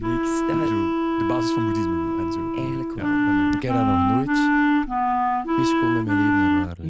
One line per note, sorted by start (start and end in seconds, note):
0.01 3.00 E4
3.00 3.61 D4
3.66 4.24 C4
4.24 4.85 D4
4.87 5.45 B3
5.45 6.05 E4
6.05 6.65 D4